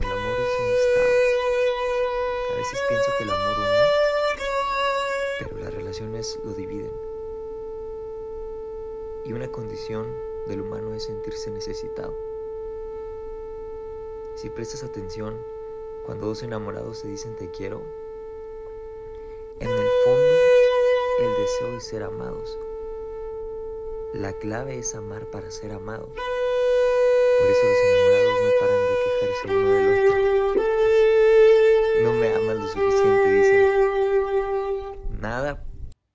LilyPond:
\new Staff \with { instrumentName = "violin" } { \time 4/4 \tempo 4 = 55 b'2~ b'8 cis''8 d''4 | cis''4 a'2.~ | a'1~ | a'1~ |
a'2 b'2 | a'1 | b'2. g'4 | a'2 g'2 | }